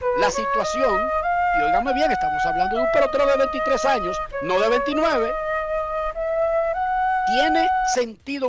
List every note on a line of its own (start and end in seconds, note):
0.01 0.31 B4
0.32 0.61 C#5
0.61 1.22 D#5
1.22 1.83 F5
1.84 2.75 F#5
2.75 3.04 E5
3.04 4.27 D#5
4.31 4.90 C#5
4.90 6.13 D#5
6.14 6.73 E5
6.73 7.95 F#5